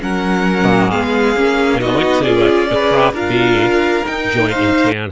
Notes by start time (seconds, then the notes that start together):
0.00 F#3 C#4 A#4 F#5
0.90 G#3 B3 G#4 F5
1.35 A#3 C#4
1.79 B3 D#4 F#4 D#5
2.21 C#4 F4 G#4 D5
2.68 G#4 B4
3.13 D4 F4 A#4 F5
4.03 D#4 G5
4.49 C5 F5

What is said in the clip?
bar. And I went to a, a craft beer joint in town.